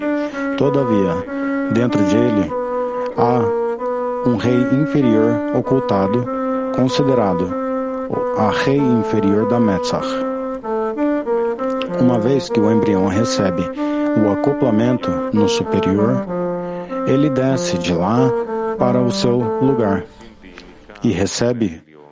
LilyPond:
\new Staff \with { instrumentName = "bassoon" } { \time 4/4 \tempo 4 = 96 d'8 cis'8 b4 cis'4 d'4 | b4 ais4 b4 cis'4 | d'4 b4 c'4 b4 | c'4 b4 a4 b4 |
c'4 a8 d'8 ais8 c'8 f4 | ais4 c'4 d'2 | c'8 ais8 a8 g8 f4 c'4 | f4 ais8 a8 g4 a4 | }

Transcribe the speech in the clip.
Todavia, dentro dele há um rei inferior ocultado, considerado a rei inferior da Metzach. Uma vez que o embrião recebe o acoplamento no superior, ele desce de lá para o seu lugar e recebe